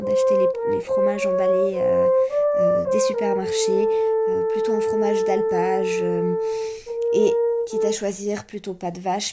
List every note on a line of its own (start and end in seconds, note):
0.00 0.54 C5
0.54 0.82 A#4
0.86 1.14 C5
1.14 1.71 C#5
1.72 2.29 C5
2.29 2.85 D5
2.85 3.13 C5
3.14 3.41 A#4
3.41 6.84 A4
6.86 7.70 A#4
7.70 7.98 A4